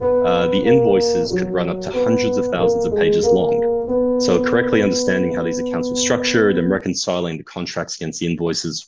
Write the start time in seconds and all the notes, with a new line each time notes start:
0.00 B3
0.65 A#3
1.31 F#3
1.93 B3
2.59 A#3
2.90 G#3
3.23 A#3
3.87 B3